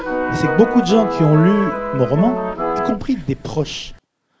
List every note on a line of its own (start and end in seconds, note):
0.00 0.42 D#4
0.00 0.87 F#4
0.00 0.85 B4
0.06 0.42 B2
0.42 0.84 D#3
0.42 1.26 B3
0.86 1.28 E3
0.86 2.34 E4
0.86 1.31 G#4
1.26 1.68 A3
1.26 1.70 A3
1.26 1.70 C#5
1.70 2.12 G#3
1.70 2.13 G#3
1.70 2.13 B4
2.13 2.55 F#3
2.13 2.55 A3
2.13 2.56 A4
2.34 2.55 D#4
2.55 2.97 E3
2.55 2.98 B3
2.55 2.98 E4
2.55 2.99 G#4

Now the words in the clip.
mais c'est que beaucoup de gens qui ont lu mon roman, y compris des proches,